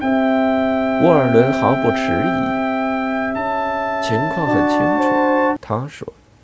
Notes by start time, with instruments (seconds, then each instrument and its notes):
0.00 tuba C4, trombone G4, horn E5, trumpet G5
3.34 tuba C#4, trumpet A5
4.45 tuba D4, trombone F#4, horn D5
4.98 horn C5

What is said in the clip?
沃尔伦毫不迟疑。情况很清楚，他说